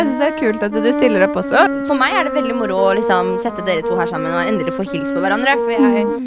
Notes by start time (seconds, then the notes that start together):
0.00 D#4
0.70 D4
1.37 C#4
2.08 C4
2.75 A#3
3.46 G#3
3.81 A#3
4.12 C4
4.85 C#4
5.50 A#3